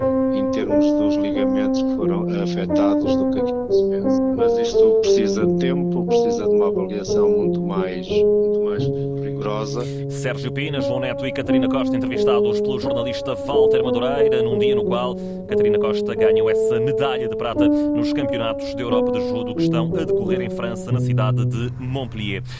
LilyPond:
\new Staff \with { instrumentName = "tuba" } { \time 4/4 \tempo 4 = 89 c'4 d'4 c'4 f4 | d'8 c'8 b8 g8 c'8 ais8 a8 g8 | f4 ais8 gis8 fis8 gis8 f8 fis8 | gis4 cis2. |
cis'4 c'4 gis4 cis'4 | a8 b8 a8 gis8 fis4 gis4 | a2 d'4 cis'4 | b4 e8 fis16 g16 fis4 b,4 | }